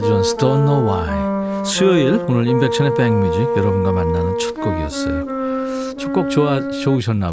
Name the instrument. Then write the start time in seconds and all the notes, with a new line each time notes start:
bassoon
0.00 A#3
0.35 A3
1.05 G3
1.74 F3
2.45 A#3
4.55 D#4
4.90 C#4
5.25 C4
5.95 C#4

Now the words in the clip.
존스 Why 수요일 오늘 임백천의 백뮤직 여러분과 만나는 첫 곡이었어요. 첫곡 좋아 좋으셨나